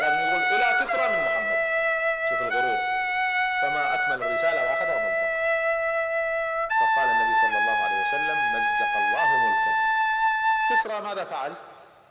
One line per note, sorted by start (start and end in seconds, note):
0.00 0.83 F#5
0.87 2.50 E5
2.50 4.16 F#5
4.20 6.69 E5
6.69 7.51 A5
7.51 9.16 G#5
9.16 10.83 A5